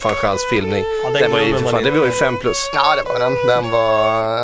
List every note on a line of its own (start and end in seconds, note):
0.00 0.30 C#5
0.30 0.60 B4
0.61 1.81 A4
1.81 2.41 B4
2.44 3.05 C#5
3.05 3.63 B4
3.63 4.23 C#5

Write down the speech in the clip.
van Schals filmning. Ja, den, den var ju, fan, det var ju fem plus. Ja det var den, den var